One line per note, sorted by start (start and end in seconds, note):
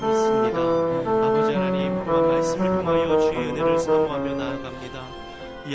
0.00 0.51 A3
0.51 1.02 E3
1.03 1.53 A3
1.53 2.04 F#3
2.05 2.56 E3
2.58 2.83 F#3
2.83 3.07 E3
3.07 3.32 D#3
3.33 3.57 B2
3.57 3.82 E3
3.86 4.08 D#3
4.08 4.59 C#3